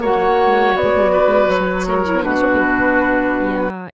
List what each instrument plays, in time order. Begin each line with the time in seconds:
0.00 bassoon A#3, clarinet F#4, oboe C#5, flute F#5
0.75 bassoon B3, flute D5
1.12 oboe B4
1.48 bassoon F#3, flute C#5
1.87 oboe A#4
2.04 clarinet E4
2.21 bassoon B2, clarinet D4, oboe F#4, flute B4